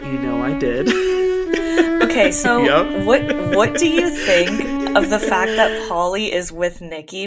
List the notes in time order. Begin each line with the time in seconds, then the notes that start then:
0.00 C#4
0.75 F#4
1.46 E4
2.20 D4
4.45 C#4
5.19 A3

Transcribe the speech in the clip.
You know I did. okay, so yep. what what do you think of the fact that Pauly is with Nikki?